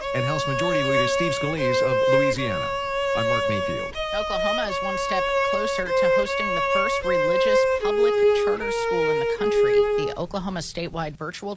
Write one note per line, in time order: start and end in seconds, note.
0.00 1.56 C#5
1.57 2.35 C5
2.36 3.92 C#5
3.94 4.68 D#5
4.68 5.85 C#5
5.86 6.25 C5
6.25 7.02 C#5
7.02 7.80 C5
7.80 8.57 G#4
8.59 9.37 A#4
9.37 10.15 G#4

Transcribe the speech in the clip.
and House Majority Leader Steve Scalise of Louisiana. I'm Mark Mayfield. Oklahoma is one step closer to hosting the first religious public charter school in the country. The Oklahoma statewide virtual